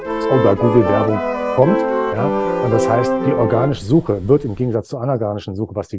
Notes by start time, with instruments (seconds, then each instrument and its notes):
0.00 bassoon A3, saxophone E4, violin A4, flute C5
0.28 bassoon C4
0.55 bassoon B3, saxophone D4, violin G#4, flute D5
0.81 bassoon A3, saxophone C4, violin A4
1.07 bassoon G#3, saxophone B3, violin B4, flute E5
1.33 flute D5
1.61 bassoon A3, saxophone C4, violin E4, flute C5
1.88 violin F#4
2.14 bassoon G3, saxophone D4, violin G4, flute B4
2.43 bassoon F3
2.69 bassoon E3, saxophone C4, flute C5
2.95 bassoon C3
3.18 bassoon F3, flute A4
3.47 violin F4